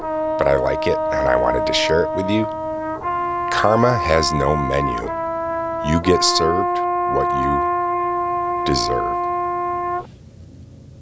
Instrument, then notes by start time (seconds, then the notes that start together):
trombone
0.00 D#4
3.02 F4
5.04 E4
6.03 F4